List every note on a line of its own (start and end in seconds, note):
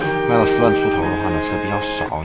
0.00 1.03 D#3
0.00 2.09 D#4
0.00 1.04 G4
0.00 1.01 G5
1.01 2.08 G#3
1.01 2.09 C5
1.01 2.06 G#5